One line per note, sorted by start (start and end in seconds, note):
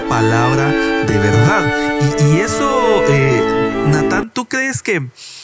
0.00 1.06 C#4
0.00 1.06 E4
0.00 2.63 A4
0.07 0.58 A5
0.58 1.06 G5
1.06 2.11 D4
1.06 3.18 D4
1.06 2.09 F#5
2.09 3.17 A3
2.09 4.20 E5
2.68 3.18 B4
3.17 4.23 A2
3.17 4.23 C#4
3.17 3.71 A4
3.73 4.23 G4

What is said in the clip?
palabra de verdad. Y, eso, eh, Natán, ¿tú crees que...